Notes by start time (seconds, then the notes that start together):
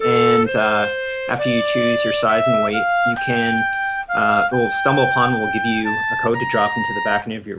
0.00 A4
0.45 C5
1.37 D5
2.26 E5
2.71 F5
3.15 G5
4.08 F5
4.51 G5
5.84 A5
6.33 A#5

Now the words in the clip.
And uh, after you choose your size and weight, you can. Uh, well, StumbleUpon will give you a code to drop into the backend of your